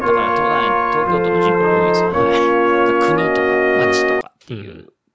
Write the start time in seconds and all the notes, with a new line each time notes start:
0.00 A#3 F4 A#4 C#5
1.05 F3 A4 C5
1.62 D#4
2.11 A#3 C#4 F4 C#5
3.16 F#4 D#5